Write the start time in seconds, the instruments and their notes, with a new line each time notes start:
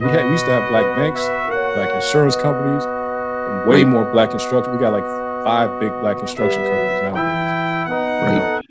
0.00 tuba B2, trombone F#4, horn B4, trumpet D#5
0.74 tuba B3
1.14 trumpet E5
1.47 tuba A#3, horn C#5, trumpet F#5
2.24 tuba B3, horn B4, trumpet D#5
6.35 tuba G3, trombone B3, trumpet E5
6.74 tuba F#3
7.13 tuba E3, trombone E4, trumpet G5
7.85 tuba B3, trombone D#4, trumpet F#5
8.25 horn A4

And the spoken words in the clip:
We had we used to have black banks, black insurance companies, way right. more black construction. We got like five big black construction companies nowadays. Right. You know,